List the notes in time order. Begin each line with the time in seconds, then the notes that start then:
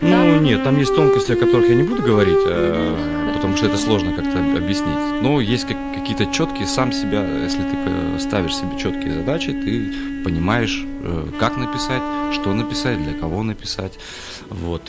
0.01 D4
0.42 C4
0.82 G4
1.26 F4
1.90 G4
1.98 G#4
2.11 G4
2.55 F4
2.73 D#4
2.95 D4
4.20 C#4
4.58 D4
5.45 C#4
11.31 D4